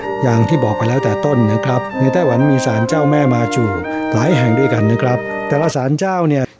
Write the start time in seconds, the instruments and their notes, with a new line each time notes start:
0.00 tuba G3, trombone D4, horn A#4, trumpet A#5
0.46 tuba F#3, horn C5
0.96 tuba G3, trombone G4, horn D5
1.90 tuba C4, trombone D#4, horn C5, trumpet A5
2.38 trumpet G5
2.87 tuba D4, trombone F4, trumpet F5
3.34 horn A#4
3.82 trombone D#4, tuba D#4, trumpet G5
4.31 trumpet F5
4.76 tuba G3, trumpet D#5
5.26 trombone D4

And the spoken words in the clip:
อย่างที่บอกไปแล้วแต่ต้นนะครับ ในไต้หวันมีศาลเจ้าแม่มาจูหลายแห่งด้วยกันนะครับ แต่ละศาลเจ้าเนี่ย